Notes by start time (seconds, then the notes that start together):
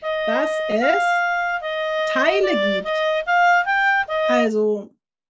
0.02 D#5
0.80 F5
1.61 D#5
2.42 D5
2.83 D#5
3.26 F5
3.65 G5
4.07 D#5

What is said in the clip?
dass es Teile gibt, also